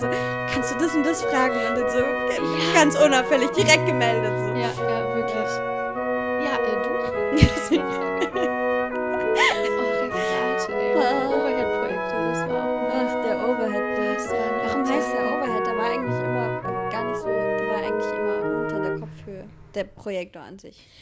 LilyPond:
<<
  \new Staff \with { instrumentName = "trumpet" } { \time 4/4 \tempo 4 = 101 dis''4. e''8 fis''8 e''8 dis''4 | cis''2 b'2 | fis''2 dis''2 | e''4 fis''8 e''8 dis''4 b'4 |
e''4 dis''4 e''4 fis''4 | gis''4 fis''2 dis''4 | e''4 dis''4 cis''4 b'4 | cis''4 dis''4 b'4 ais'4 | }
  \new Staff \with { instrumentName = "horn" } { \time 4/4 b'2 cis''4 b'4~ | b'4 ais'4 fis'2 | cis''2 b'2~ | b'4 ais'4 b'4 fis'4 |
b'4 a'4 b'2~ | b'1 | cis''4 b'4 ais'4 fis'4 | ais'8 gis'8 ais'4. gis'4 g'8 | }
  \new Staff \with { instrumentName = "trombone" } { \time 4/4 fis'1 | gis'4 fis'8 e'8 dis'2 | fis'1 | gis'4 cis'4 fis'4 dis'4 |
e'4 fis'4 b4 dis'4 | e'4 dis'2 gis'4 | fis'2~ fis'8 e'8 dis'4 | fis'8 e'8 dis'2. | }
  \new Staff \with { instrumentName = "tuba" } { \time 4/4 b,4 b4 ais4 b4 | e4 fis4 b,2 | ais2 b4 ais4 | gis4 fis4 b4. a8 |
gis4 fis4 gis4 a8 gis8 | fis8 e8 b2. | ais4 b4 fis4 b,4 | fis4 g4 gis4 dis4 | }
>>